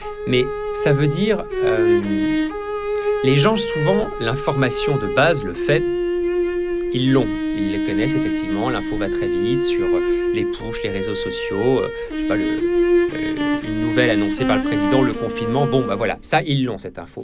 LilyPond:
\new Staff \with { instrumentName = "viola" } { \time 4/4 \tempo 4 = 119 gis'2. fis'8 f'8 | dis'4 gis'2 ais'4 | gis'2. f'4~ | f'2 dis'2~ |
dis'2 f'2~ | f'4 ais'2. | dis'4 f'4 dis'8 d'8 dis'4~ | dis'8 c'8 d'4 ais2 | }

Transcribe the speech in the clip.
mais ça veut dire, euh, les gens souvent, l'information de base, le fait, ils l'ont, ils le connaissent effectivement, l'info va très vite sur les pushs, les réseaux sociaux, euh, je sais pas, le, une nouvelle annoncée par le président, le confinement, bon, bah voilà, ça, ils l'ont, cette info.